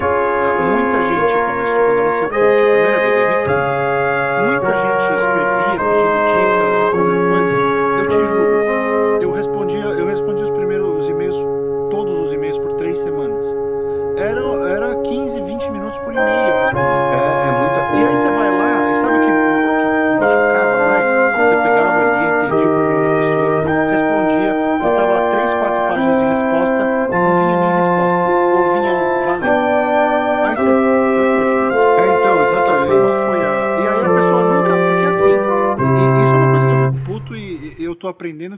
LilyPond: <<
  \new Staff \with { instrumentName = "trumpet" } { \time 4/4 \tempo 4 = 52 cis''2 dis''4 f''4 | ais'4 c''4 cis''4 dis''4 | f''1~ | f''2 g''8 gis''4.~ |
gis''8 g''4 f''2 dis''8~ | dis''8 g''2. a''8~ | a''4. g''4 e''4 f''8~ | f''8 e''4 d''4. c''4 | }
  \new Staff \with { instrumentName = "horn" } { \time 4/4 gis'4 ais'4 c''4 cis''4~ | cis''4 gis'2.~ | gis'1~ | gis'4. cis''8 c''8 cis''4 ais'8~ |
ais'4. c''4 ais'4.~ | ais'4. d''4 c''4.~ | c''4. d''4 c''4.~ | c''2~ c''8 b'8 g'4 | }
  \new Staff \with { instrumentName = "trombone" } { \time 4/4 f'2 gis'2 | fis'8 f'8 dis'4 cis'4. c'8 | cis'1~ | cis'2 dis'8 f'4.~ |
f'4 dis'4 d'16 c'16 d'4 g'8~ | g'8 dis'4 f'4 e'4 f'8~ | f'4 e'8 d'4 g'4 f'8~ | f'8 g'4 a'8 g'8. f'16 e'4 | }
  \new Staff \with { instrumentName = "tuba" } { \time 4/4 cis'8 c'8 ais4 gis4 cis4 | fis4 gis8 fis8 f8 cis8 gis4 | cis1~ | cis8 cis'2 cis4 d'8~ |
d'8 dis'4 gis4 ais4 dis8~ | dis8 dis'4 ais4 c'4 f8~ | f8 f'4 b4 c'4 a8~ | a8 g4 f4 g8 c4 | }
>>